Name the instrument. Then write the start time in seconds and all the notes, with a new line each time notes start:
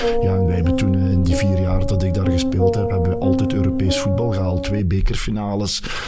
tuba
0.00 A#3
0.64 C4
1.29 C#4
2.23 C4
2.59 A#3
3.21 C4
3.86 C#4